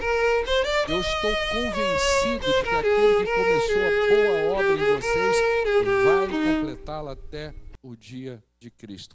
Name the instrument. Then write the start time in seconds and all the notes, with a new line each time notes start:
violin
0.00 A#4
0.46 C5
0.64 D5
0.87 D#5
1.73 C#5
2.42 C5
2.63 A#4
2.83 G#4
3.25 A#4
3.67 G#4
4.57 G4
4.78 G#4
5.01 A#4
5.64 G#4
5.85 G4
6.30 D#4